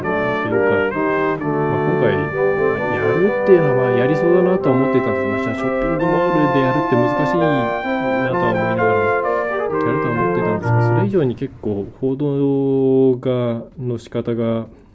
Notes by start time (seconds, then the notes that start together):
0.00 F#3 A3 D4 D5
0.48 G3 A#3 A#4
0.90 D#3 D#4 G4 C5
1.37 D3 A3 F#4 D5
2.31 G3 B3 G4
2.56 A3 C4
2.76 B3 D4 F#4
2.99 A3 C4
3.21 G3 B3 G4
4.59 C4 E5
5.55 G4 C5
5.99 F3 F4 A5
6.48 F4
6.71 E4
6.91 D4 D5
7.14 C4
7.37 A#3 G5
7.83 C4 E4 C5
8.30 F3 F4 A5
8.54 E4 G5
8.77 A3 F4 F5
9.23 A#3 D5
9.49 G4 A#4
9.59 G#4
9.69 D#3 G4 C5
10.14 F3 F4 A4
10.40 D#4
10.61 A#2 D4 F4 A#4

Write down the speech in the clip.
なんというか、まあ、今回まあ、やるっていうのはまあやりそうだなとは思っていたんですがまあ、ショッピングモールでやるって難しいなとは思いながらもやるとは思っていたんですがそれ以上に結構報道がの仕方が